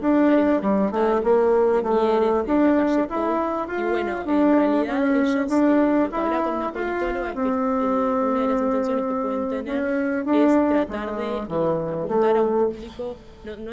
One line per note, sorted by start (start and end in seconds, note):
0.00 0.61 D4
0.61 0.91 G3
0.91 1.21 A3
1.23 1.82 A#3
1.82 2.44 A3
2.46 3.07 D4
3.09 3.67 E4
3.67 4.25 F4
4.25 4.86 D4
4.86 5.47 C#4
5.48 6.09 D4
6.11 6.72 E4
6.74 7.34 F4
7.34 9.64 C4
9.65 10.25 C#4
10.25 10.86 D4
10.88 11.47 G#3
11.47 12.08 E3
12.08 12.69 A3